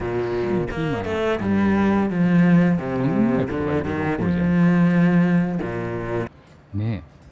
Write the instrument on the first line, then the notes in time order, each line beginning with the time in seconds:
cello
0.00 A#2
0.70 A#3
1.04 A3
1.40 G3
2.10 F3
2.78 C3
3.49 D3
3.84 D#3
4.19 F3
5.61 A#2